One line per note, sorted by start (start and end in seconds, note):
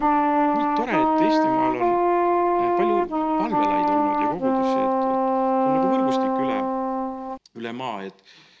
0.00 0.85 D4
0.89 1.75 D#4
1.75 3.06 F4
3.07 3.48 D#4
3.48 4.35 D4
4.36 7.38 C4